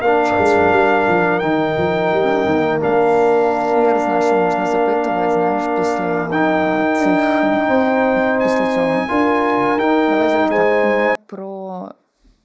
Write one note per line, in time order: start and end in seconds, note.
0.00 0.35 A#3
0.00 1.41 D4
0.00 7.67 A#4
0.00 1.39 F5
0.37 0.71 G#3
0.71 1.06 G3
1.08 1.42 F3
1.39 1.76 D#3
1.39 2.80 D#4
1.39 2.78 G5
1.77 2.12 F3
2.12 2.45 G3
2.45 2.80 D#3
2.80 6.30 A#3
2.80 6.28 D4
2.80 6.31 F5
6.30 6.99 D#4
6.30 9.08 D#4
6.30 8.39 G5
6.99 7.68 D4
7.67 9.07 C4
7.67 9.06 C5
8.39 9.79 G#5
9.08 9.77 D4
9.08 9.77 F4
9.08 10.48 A#4
9.77 10.47 D#4
9.77 11.15 D#4
9.77 10.48 G5
10.48 11.15 G#3
10.48 11.15 C5
10.48 11.15 G#5